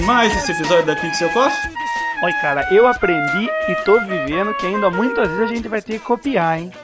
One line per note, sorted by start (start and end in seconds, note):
0.00 0.42 A#5
0.42 0.63 G#5
0.63 0.84 A#5
0.86 1.72 G#5
1.74 2.15 A#5
2.15 2.56 G#5
2.56 2.99 F#5
3.00 3.43 F5
3.45 3.85 D#5
3.85 4.07 F5
4.08 4.30 D#5
4.31 4.72 C#5
4.72 4.92 C5
4.92 5.57 A#4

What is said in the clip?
mais esse episódio da Pixel Coffee? Olha, cara, eu aprendi e tô vivendo que ainda muitas vezes a gente vai ter que copiar, hein,